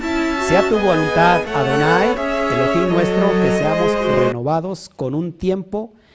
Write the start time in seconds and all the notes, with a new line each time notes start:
0.00 C#4 E4 E5 A5
0.37 F#4
0.71 B3 G#4 D#5 G#5
1.44 A3 A4 C#5 F#5
1.81 B3
2.15 C#4 G#4 E5
2.87 F#3 A4 D#5
3.60 G#3 G#4 C5
4.00 F#4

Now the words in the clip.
Sea tu voluntad, Adonai, Elohim nuestro, que seamos renovados con un tiempo